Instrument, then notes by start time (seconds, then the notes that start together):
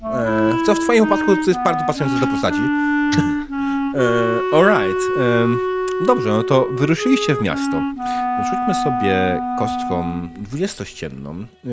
clarinet
0.00 A3
0.23 E4
0.97 D#4
1.48 B3
1.94 C#4
2.45 D4
3.46 C#4
3.95 F#4
6.95 G#4
7.47 C#4
7.94 B3